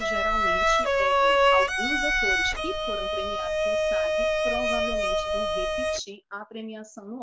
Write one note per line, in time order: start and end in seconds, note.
0.00 0.85 E5
0.85 1.68 C#5
1.68 2.53 F#5
2.56 5.98 D#5